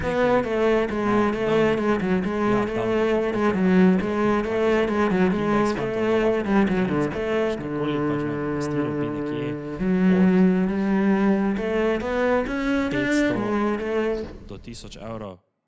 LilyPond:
\new Staff \with { instrumentName = "cello" } { \time 4/4 \tempo 4 = 135 b4 a4 gis4 a4 | gis8 fis8 gis4 a4. gis8 | fis4 gis4 a4 gis8 fis8 | gis4 a4. g8 fis8 d8 |
a4 d2.~ | d2 fis2 | g2 a4 b4 | cis'4 d'4 gis4 a4 | }